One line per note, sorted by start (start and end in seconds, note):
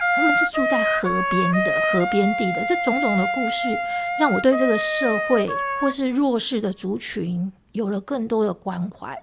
0.00 0.50 F5
0.53 1.03 D#5
1.03 1.52 C#5
1.52 2.00 D#5
2.00 4.48 F5
4.51 5.47 D#5
5.47 5.96 C#5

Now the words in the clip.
他们是住在河边的，河边地的，这种种的故事，让我对这个社会或是弱势的族群有了更多的关怀。